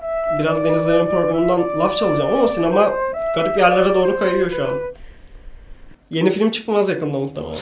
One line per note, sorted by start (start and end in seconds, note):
0.00 0.45 E5
0.45 1.33 D5
1.33 1.55 E5
1.56 2.68 D5
2.70 3.13 C5
3.13 3.57 E5
3.57 4.02 D5
4.02 4.47 C5
4.50 4.94 B4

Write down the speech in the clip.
biraz Denizlerin programından laf çalacağım ama sinema garip yerlere doğru kayıyor şu an. Yeni film çıkmaz yakında muhtemelen.